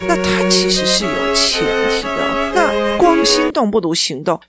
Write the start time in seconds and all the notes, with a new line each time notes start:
0.00 F#3 F#4 A#4 C#5
0.73 C5 D#5
1.00 C#4 G#4 C#5 E5
1.50 C4 A4 D#5 F#5
2.01 C#4 G#4 C#5 E5
2.50 G#3 C5 D#5
3.01 C#4 E4 G#4 C#5
3.26 B3 D#4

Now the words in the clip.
那它其实是有前提的哦。那光心动不如行动。